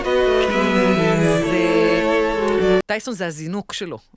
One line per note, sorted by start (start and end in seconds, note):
0.00 0.25 B3
0.00 0.47 F#4
0.00 0.96 B4
0.00 0.49 D#5
0.25 0.48 A3
0.49 0.74 G#3
0.49 0.96 B3
0.49 1.19 E5
0.74 0.94 F#3
0.94 1.41 E3
0.94 2.36 E4
0.94 1.17 A4
1.17 1.40 G#4
1.17 1.44 D5
1.41 2.34 A3
1.41 2.80 A4
1.41 2.60 C#5
2.34 2.58 G#3
2.34 2.81 F#4
2.59 2.81 F#3
2.59 2.81 D5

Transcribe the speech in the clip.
כי זה... טייסון זה הזינוק שלו,